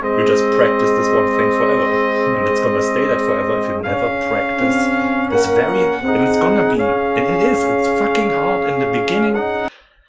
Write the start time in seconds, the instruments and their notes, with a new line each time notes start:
0.00 tuba G#3, trombone C4, horn G#4, trumpet D#5
3.83 trombone C#4, tuba C#4, trumpet F5
4.58 tuba C4
5.29 tuba A#3, horn A#4, trumpet F#5
6.01 tuba C4, trombone D#4, horn G#4
6.76 tuba C#4, trombone C#4, trumpet F5
9.34 trombone D#4, trumpet F#5